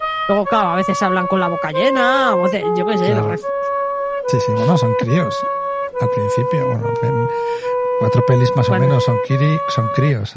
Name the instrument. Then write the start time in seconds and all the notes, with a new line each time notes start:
saxophone
0.00 D#5
0.43 C#5
1.72 C5
2.56 G#4
3.40 C#5
4.22 B4
5.05 C#5
5.92 B4
6.80 A#4
7.60 B4
9.27 C#5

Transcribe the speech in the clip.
Luego, claro, a veces hablan con la boca llena, de- yo qué sé, Claro. Sí, sí, bueno, son críos. Al principio, bueno, em, cuatro pelis más Bueno. o menos son, kiri- son críos.